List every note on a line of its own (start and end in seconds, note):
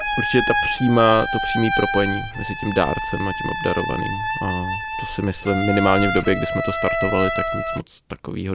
0.00 0.77 G#5
0.77 2.32 G5
2.34 5.45 A5
5.45 6.23 F5
6.24 7.80 E5